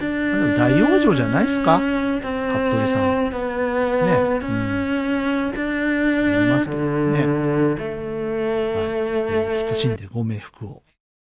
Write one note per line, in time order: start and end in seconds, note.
0.00 1.10 D4
1.10 2.21 C#4
2.22 3.31 C4
3.31 4.40 B3
4.40 5.52 C#4
5.56 6.65 D4
6.65 7.76 D3
7.78 9.96 A3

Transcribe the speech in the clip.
まあでも大往生じゃないですか？服部さん。。ね。うん。と思いますけどもね。はい。えー慎んでご冥福を